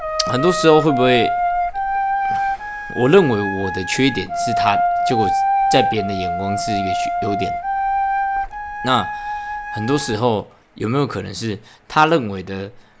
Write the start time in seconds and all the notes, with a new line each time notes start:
0.00 D#5
0.86 F5
1.72 G5
2.58 G#5
4.28 F5
5.10 G5
5.95 F5
7.61 G5
8.50 G#5